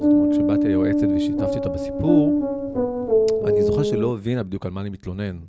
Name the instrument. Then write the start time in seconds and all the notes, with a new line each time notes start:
tuba
0.00 D4
1.37 C#4
2.05 D4
2.40 C#4
2.75 B3
3.07 A3
3.42 G#3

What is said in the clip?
זאת אומרת, כשבאתי היועצת ושיתפתי אותה בסיפור, אני זוכר שלא הבינה בדיוק על מה אני מתלונן.